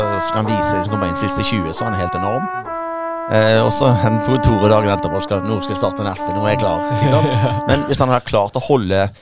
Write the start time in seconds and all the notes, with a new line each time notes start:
0.00 E4
0.47 D4
0.87 C#4
1.76 F#4
2.65 E4
3.55 D4
5.30 C#4
6.16 D4